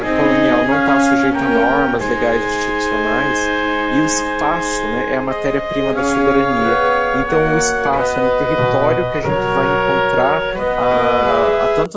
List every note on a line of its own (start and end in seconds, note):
0.00 0.66 C4
0.00 0.64 D#4
0.00 1.32 G#4
0.00 0.67 D#5
0.64 1.96 C#4
0.64 1.32 C#4
0.64 1.33 F5
1.32 1.98 A#3
1.32 1.98 A#4
1.32 1.99 G5
1.99 5.93 G#3
1.99 5.28 D#4
1.99 5.95 C5
1.99 5.28 G#5
5.28 7.28 G#4
5.28 5.94 D#5
5.93 6.59 C#4
5.93 7.91 C#5
5.93 7.26 F5
6.62 7.28 B3
7.27 7.94 A#3
7.27 11.23 F#4
7.27 7.93 F#5
7.91 8.58 B3
7.91 9.23 B4
7.91 9.26 D#5
8.58 9.24 B2
9.23 10.58 F#3
9.23 10.54 A#4
9.23 10.57 C#5
10.54 10.91 B3
10.54 11.86 B4
10.54 11.23 D#5
10.92 11.21 A#3
11.21 11.86 G#3
11.21 11.86 G#4
11.21 11.86 E5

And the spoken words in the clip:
colonial não está sujeita a normas legais institucionais e o espaço né, é a matéria-prima da soberania. Então, o espaço é no território que a gente vai encontrar a, a tanto